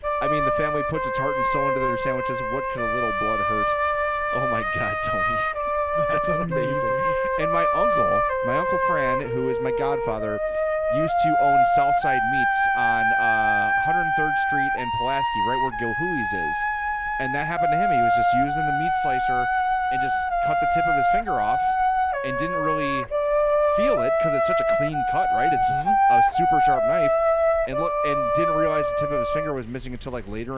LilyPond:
\new Staff \with { instrumentName = "flute" } { \time 4/4 \tempo 4 = 65 d''4 c''2 d''4~ | d''4 dis''4 d''4 c''4 | d''4 c''4 ais'4 dis''4 | f''4 g''2. |
ais''4 gis''2 f''4 | fis''2 f''4 fis''4 | cis''4 d''4 e''4 fis''4 | g''8 fis''8 e''4 d''2 | }